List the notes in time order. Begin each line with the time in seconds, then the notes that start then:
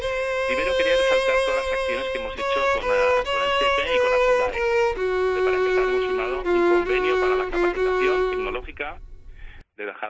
0.00 C5
2.37 C#5
2.81 B4
3.24 C#5
3.85 B4
4.53 A#4
4.96 F#4
6.44 F4
6.85 F#4
7.52 F4
7.76 F#4